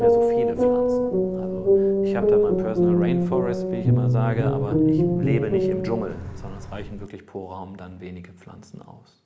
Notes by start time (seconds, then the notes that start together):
0.00 A#3
0.58 B3
1.11 F#3
1.64 G3
2.20 G#3
2.49 F#3
2.75 F3
3.31 F#3
3.85 B2
4.39 C#3
4.70 D#3
4.97 F3
5.22 C#3
5.50 F#3